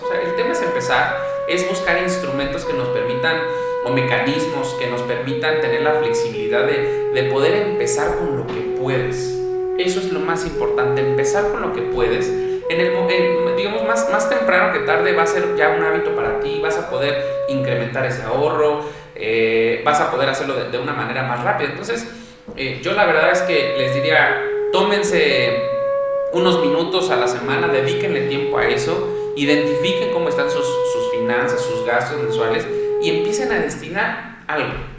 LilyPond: \new Staff \with { instrumentName = "horn" } { \time 4/4 \tempo 4 = 57 b'4 cis''4. b'4.~ | b'4 ais'4 gis'2 | fis'2 gis'4 fis'4 | b'4 cis''4 gis'2 |
cis''4 b'2.~ | b'2 cis''4 gis'4 | cis''4 b'8 fis'8 gis'2 | b'2~ b'8 a'8 gis'4 | }